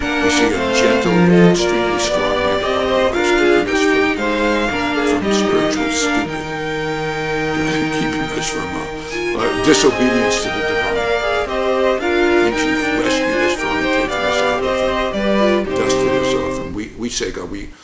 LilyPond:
<<
  \new Staff \with { instrumentName = "violin" } { \time 4/4 \tempo 4 = 115 fis''4 f''4. dis''8 d''4~ | d''4 dis''4 f''4 g''4 | f''2 dis''4 f''4 | g''1~ |
g''4. gis''8 ais''4 gis''4 | g''4 f''4 dis''4 f''4 | g''4 gis''4 g''4 f''4 | dis''4 d''4 c''2 | }
  \new Staff \with { instrumentName = "violin" } { \time 4/4 ais'4 c''4 ais'8 a'8 ais'4 | d''4. c''8 ais'8 gis'8 g'4 | c''4 ais'8 gis'8 g'4 ais'4~ | ais'1~ |
ais'2 dis''2~ | dis''4 d''4 c''4 ais'4~ | ais'4 c''4 ais'8 c''8 d''4 | c''4 b'4 g'2 | }
  \new Staff \with { instrumentName = "viola" } { \time 4/4 d'4 c'4 f'2 | g'2 f'4 dis'4~ | dis'4 d'4 dis'4. d'8 | dis'1~ |
dis'4. f'8 g'4 gis'4 | ais'4. gis'8 g'4 f'4 | dis'4. f'8 g'2~ | g'4. f'8 dis'2 | }
  \new Staff \with { instrumentName = "cello" } { \time 4/4 ais4 a4 f4 ais4 | b4 c'4 d'4 dis'4 | gis4 ais4 g8 dis8 ais4 | dis1~ |
dis2 dis'8 d'8 c'4 | ais2 c'4 d'4 | dis'8 d'8 c'8 d'8 dis'4 b4 | c'4 g4 c2 | }
>>